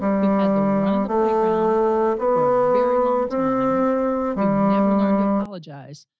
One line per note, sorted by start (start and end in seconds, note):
0.00 1.07 G3
1.07 2.16 A3
2.18 3.27 B3
3.29 4.35 C4
4.35 5.44 G3